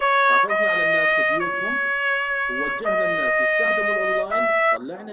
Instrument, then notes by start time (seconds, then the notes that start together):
trumpet
0.00 C#5
0.48 D#5
1.39 C#5
2.84 D#5
4.30 E5